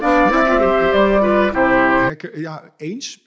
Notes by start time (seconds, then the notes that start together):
0.00 B3 D4 D5 F5
0.29 C4 E4 E5
0.47 F4
0.59 G4 C5
0.92 G3 D5
1.20 F4 B4
1.51 C3 E4 G4 C5